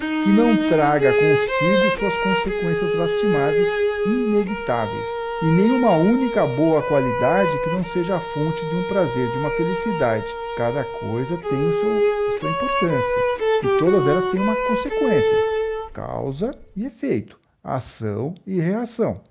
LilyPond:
\new Staff \with { instrumentName = "violin" } { \time 4/4 \tempo 4 = 121 dis'2 gis'4 c''4 | ais'4 gis'2.~ | gis'4 ais'2.~ | ais'4.~ ais'16 b'2 ais'16~ |
ais'1~ | ais'2. gis'4~ | gis'4 cis''4 b'4 a'8 g'8 | fis'4 b'4 a'2 | }